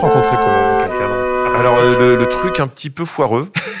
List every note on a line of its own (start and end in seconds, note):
0.00 0.87 A3
0.00 0.43 A4
0.00 0.89 C5
0.00 0.86 F#5
0.43 0.87 G4
0.86 2.59 B3
0.86 2.59 F#4
0.86 2.59 B4
0.86 2.59 D#5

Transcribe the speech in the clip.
rencontrés comment Dans quel cadre Alors le, le, truc un petit peu foireux.